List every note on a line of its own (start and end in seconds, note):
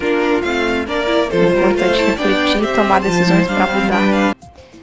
0.00 0.41 A#3
0.00 0.43 D4
0.00 0.86 F4
0.00 0.42 A#4
0.42 0.87 A3
0.42 0.86 C4
0.42 0.85 F5
0.86 1.30 A#3
0.86 1.06 D4
0.86 1.29 A#4
0.86 1.30 D5
1.06 1.28 E4
1.29 1.53 F3
1.29 1.96 F4
1.29 1.51 A4
1.29 1.74 C5
1.53 1.74 G3
1.53 1.76 A#4
1.74 2.17 A3
1.74 2.16 C5
1.74 1.97 F5
1.97 2.17 E4
1.97 2.18 A5
2.16 2.62 B3
2.16 2.57 D4
2.16 2.59 D5
2.16 2.61 G5
2.57 3.06 C4
2.57 3.01 G4
2.57 3.91 C5
2.57 3.01 E5
3.01 3.47 F3
3.01 3.26 F4
3.01 3.44 A5
3.26 3.48 E4
3.47 4.33 G3
3.47 3.69 D4
3.47 3.91 F5
3.69 3.90 C4
3.91 4.33 D4
3.91 4.33 B4
3.91 4.12 G5
4.12 4.33 F5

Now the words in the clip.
é importante refletir tomar decisões para mudar.